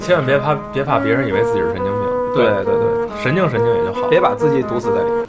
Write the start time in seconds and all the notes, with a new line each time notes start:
0.00 G#3
0.86 C#4
1.31 A#3
1.76 B3
2.64 A#3
3.08 G#3
3.53 A#3
3.92 B3
4.38 A#3
4.59 G#3
4.82 A#3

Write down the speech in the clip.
千万别怕别怕别人以为自己是神经病，对。对对，神经神经也就好，别把自己堵死在里面。